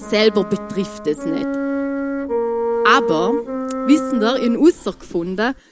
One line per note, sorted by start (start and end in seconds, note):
0.00 1.15 G#3
1.15 2.28 C#4
2.28 3.43 A#3
3.44 4.59 C4